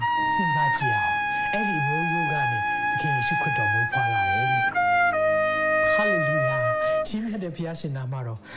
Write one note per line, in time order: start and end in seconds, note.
0.00 0.79 A#5
0.80 3.92 G#5
3.92 4.70 G5
4.74 5.12 F5
5.12 7.09 D#5